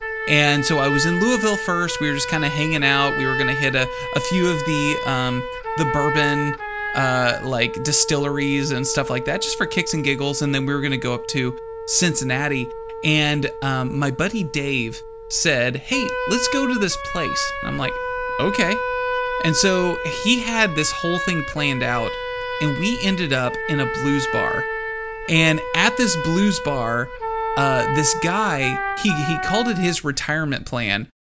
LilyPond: \new Staff \with { instrumentName = "oboe" } { \time 4/4 \tempo 4 = 64 a'2 b'4 a'4 | b'2 a'4 gis'4 | a'1~ | a'1~ |
a'4 b'4 cis''4 b'4~ | b'2 cis''4 b'4~ | b'4 a'2 b'4~ | b'4 a'4. g'8 fis'4 | }